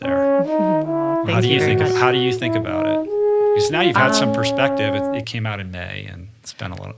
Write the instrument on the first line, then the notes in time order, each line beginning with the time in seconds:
horn
0.01 C#4
0.44 D#4
0.85 E4
1.33 F#4
2.40 E4
2.63 D#4
3.06 G#4
3.71 F4
3.93 C#4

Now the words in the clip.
there. oh, how do you, you think? Of, how do you think about it? Because now you've had um, some perspective. It, it, came out in May, and it's been a little.